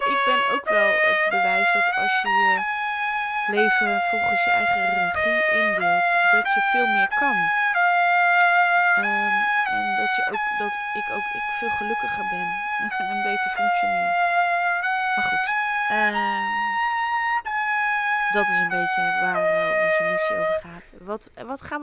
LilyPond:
\new Staff \with { instrumentName = "trumpet" } { \time 4/4 \tempo 4 = 93 cis''4 dis''4 f''4 fis''8 ais''8 | gis''4. fis''8 f''2 | dis''4 f''4 g''4 gis''4 | f''2 gis''4 fis''4 |
gis''1 | fis''4 f''2 fis''4 | gis''4 ais''2 gis''4~ | gis''4 fis''4 dis''2 | }